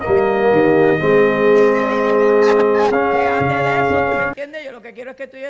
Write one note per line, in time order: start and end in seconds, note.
0.00 0.99 A#3
0.00 0.49 A#4
0.00 2.88 D#5
0.07 0.51 G3
0.51 0.99 D#3
0.51 0.99 G4
0.99 2.90 G#3
0.99 2.91 C4
0.99 4.33 G#4
2.90 3.38 C#4
2.90 4.33 C#4
2.90 4.33 F5
3.40 3.88 C#3
3.89 4.33 C#4